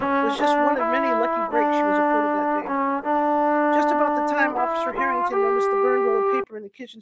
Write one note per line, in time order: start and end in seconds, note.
0.00 0.38 C#4
0.40 0.78 D4
0.78 1.51 E4
1.51 2.64 D4
2.67 3.03 C#4
3.03 4.55 D4
4.56 4.94 E4
4.96 5.32 F4
5.32 6.44 G4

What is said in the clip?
was just one of many lucky breaks she was afforded that day. Just about the time Officer Harrington noticed the burned roll of paper in the kitchen